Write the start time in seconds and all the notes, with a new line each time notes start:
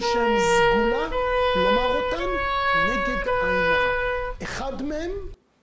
0.00 A#4
1.11 B4
2.18 C#5
3.25 B4